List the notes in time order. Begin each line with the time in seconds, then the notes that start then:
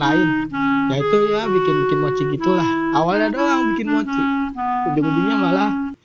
0.00 D#4
0.50 C#4
0.97 G#4
1.42 F#4
2.37 E4
3.09 D#4
3.34 E4
3.83 D4
4.03 C#4
4.54 B3
4.98 C#4